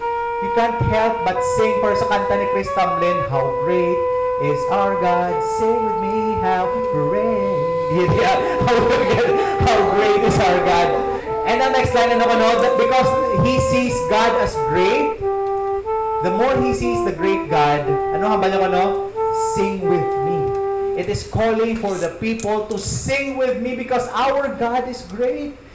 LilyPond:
\new Staff \with { instrumentName = "saxophone" } { \time 4/4 \tempo 4 = 91 ais'2 b'2 | cis''4 b'2. | a'2 b'2~ | b'2 g'2~ |
g'4 a'4 b'4 c''4~ | c''4 b'4 a'4 g'4 | a'4 g'8 f'8 e'8 a'8 g'4~ | g'4 a'4 g'2 | }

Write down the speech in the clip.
You can't help but sing para sa kanta ni Chris Tamlin, How great is our God. Sing with me, how great. Yeah, how, great, how great is our God. And the next line, ano ko? That because he sees God as great, the more he sees the great God, ano hambal ko no? Sing with me. It is calling for the people to sing with me because our God is great.